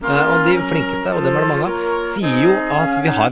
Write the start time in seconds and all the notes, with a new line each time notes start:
0.01 A#3 C#4 F4 A#4
0.51 F#3 A#4
1.07 F3 F4 A4 C5
1.62 A#3 A#4 C#5
2.19 C4 D#4 G#4 D#5
2.75 C#4 F5
3.01 D#4 F#5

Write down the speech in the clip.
Eh, Og de flinkeste, og dem er det mange av, sier jo at vi har